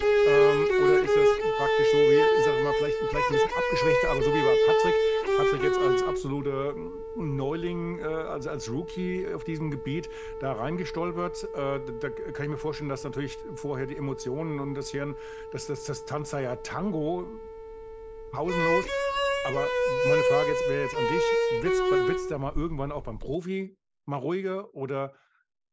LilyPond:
\new Staff \with { instrumentName = "violin" } { \time 4/4 \tempo 4 = 86 gis'4 fis'8 gis'8 a'2~ | a'8 b'16 a'16 b'4 a'4. g'8 | fis'4 a'2.~ | a'1~ |
a'1~ | a'1~ | a'2~ a'8 b'8 cis''4 | b'2 ais'4 fis'4 | }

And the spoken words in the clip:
ähm, oder ist das praktisch so wie, ich sage mal, vielleicht, vielleicht ein bisschen abgeschwächter, aber so wie bei Patrick. Patrick jetzt als absoluter Neuling, äh, also als Rookie auf diesem Gebiet da reingestolpert. Äh, da kann ich mir vorstellen, dass natürlich vorher die Emotionen und das Hirn, dass das, das Tanza ja Tango pausenlos. Aber meine Frage jetzt wäre jetzt an dich, wird's, wird's da mal irgendwann auch beim Profi mal ruhiger oder,